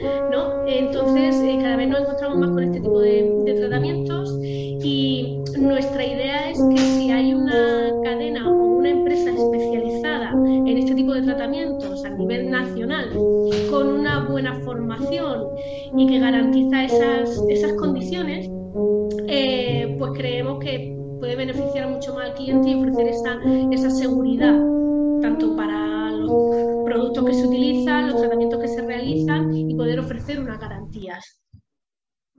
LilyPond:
\new Staff \with { instrumentName = "tuba" } { \time 4/4 \tempo 4 = 64 cis'4 c'4 cis'8 f8 gis4 | cis2 cis'4 c'4 | ais4 f'4 ais4 c'4 | cis'4 fis4 gis4 cis4 |
cis'4 c'4 ais8 gis8 fis4 | gis4 cis2 cis'4 | c'8 ais8 c'4 d'4 dis'4 | ais4 b4 ais4 dis4 | }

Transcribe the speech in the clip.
¿no? Entonces, eh, cada vez nos encontramos más con este tipo de, tratamientos y nuestra idea es que si hay una cadena o una empresa especializada en este tipo de tratamientos a nivel nacional, con una buena formación y que garantiza esas, esas condiciones, eh, pues creemos que puede beneficiar mucho más al cliente y ofrecer esa, esa seguridad tanto para los productos que se utilizan, los tratamientos que se realizan y poder ofrecer unas garantías.